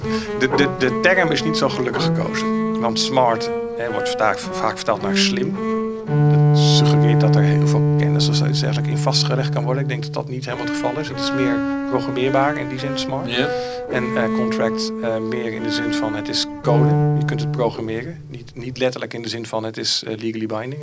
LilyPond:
\new Staff \with { instrumentName = "double bass" } { \time 4/4 \tempo 4 = 108 a8 gis8 fis8 a8 b8 a8 gis8 e8 | a2 ais4 b4 | fis4 g4 a4 d4~ | d1~ |
d2. d'4 | cis'2 d'4 c'4 | b4 a2. | d'2 d2 | }